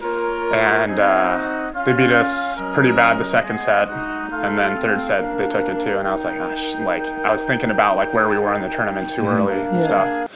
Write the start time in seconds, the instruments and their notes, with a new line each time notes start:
0.00 bassoon A#3, clarinet F4, oboe A#4, flute C#5
0.86 bassoon C4, clarinet D#4, oboe G#4, flute D#5
1.28 oboe F#4
1.71 bassoon C#4, clarinet C#4, oboe F4, flute F5
2.56 bassoon F#3, oboe A#4, flute D#5
3.42 bassoon G#3, clarinet B3, oboe G#4
3.86 clarinet D#4, oboe F#4
4.30 bassoon A3, oboe F4, flute F5
4.72 clarinet C4
5.16 bassoon A#3, clarinet D4, oboe A#4
5.99 bassoon D#3, clarinet D#4, flute G5
9.43 bassoon A#3, clarinet D4, flute F5
9.83 oboe G#4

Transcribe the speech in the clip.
and uh, they beat us pretty bad the second set. And then third set they took it too, and I was like, gosh, like I was thinking about like where we were in the tournament too early and Yeah. stuff.